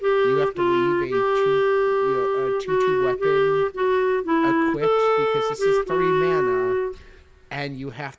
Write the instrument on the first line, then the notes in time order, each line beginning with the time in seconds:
clarinet
0.00 G4
0.55 F4
1.08 G4
2.64 F#4
3.18 G4
3.74 F#4
4.23 E4
4.78 A4
5.58 G4
5.86 F#4